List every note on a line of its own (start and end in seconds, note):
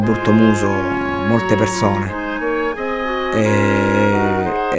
0.00 0.68 G#3
0.00 1.37 F4
0.00 0.69 C5
0.00 1.35 G#5
0.68 1.37 C#4
0.68 2.06 C#5
1.35 2.05 F#3
1.35 1.70 F#4
1.35 2.04 A#5
1.70 2.05 F4
2.04 2.39 G#3
2.04 2.72 D#4
2.04 2.40 C5
2.04 4.08 G#5
2.39 2.73 A#3
2.39 2.74 C#5
2.72 3.42 C4
2.72 3.04 G#4
2.72 3.44 D#5
3.04 3.38 F#4
3.42 4.10 C#4
3.42 4.08 F4
3.42 4.44 A#4
4.08 4.75 D#4
4.08 4.42 F#4
4.08 4.75 F#5
4.44 4.75 G#4
4.44 4.75 C5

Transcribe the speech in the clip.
brutto muso a molte persone. E, e,